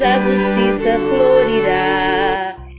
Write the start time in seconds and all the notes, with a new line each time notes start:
0.00 G3 D4 G4 B4
0.77 D3 F#4 A4